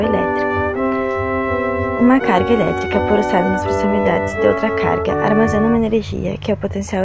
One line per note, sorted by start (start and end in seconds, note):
0.00 0.73 B3
0.00 0.72 D4
0.00 2.17 G4
0.00 0.74 D5
0.74 1.47 C4
0.74 2.20 C4
0.74 2.19 E5
1.47 2.17 B3
2.17 2.90 A#3
2.17 2.89 C#4
2.17 3.62 F#4
2.17 3.64 F#5
2.89 3.63 B3
2.89 4.34 D4
3.62 4.35 G3
3.62 4.34 B4
3.62 5.07 E5
4.34 5.06 A3
4.34 5.07 C#4
4.34 5.79 A4
5.06 5.78 D3
5.06 5.81 F#4
5.06 5.80 D5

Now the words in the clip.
elétrico. Uma carga elétrica, por estar nas proximidades de outra carga, armazena uma energia que é o potencial